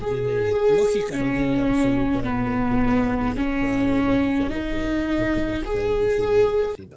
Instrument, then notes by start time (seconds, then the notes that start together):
viola
0.00 G#4
1.11 C#4
2.23 B3
3.36 C#4
4.49 D#4
5.64 G#4